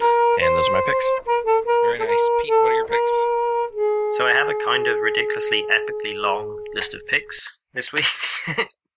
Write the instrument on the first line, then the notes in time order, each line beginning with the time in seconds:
saxophone
0.00 A#4
0.39 C5
1.25 A#4
1.43 A4
1.64 A#4
1.98 A4
2.05 A#4
2.46 A4
2.88 A#4
3.69 G#4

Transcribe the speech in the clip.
And those are my picks. Very nice, Pete. What are your picks? So I have a kind of ridiculously epically long list of picks this week.